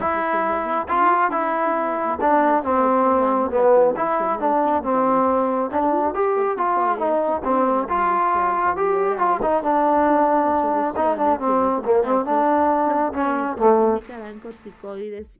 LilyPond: \new Staff \with { instrumentName = "trombone" } { \time 4/4 \tempo 4 = 137 e'2 f'4 e'4~ | e'4 d'4 c'2 | b4 e'4 d'4 c'4~ | c'4 d'4 g'4 f'4 |
dis'4 c'4 f'2 | g'4 f'8 dis'8 d'2~ | d'4 dis'8 d'8 c'4 ais8 c'8 | d'2 cis'4 a4 | }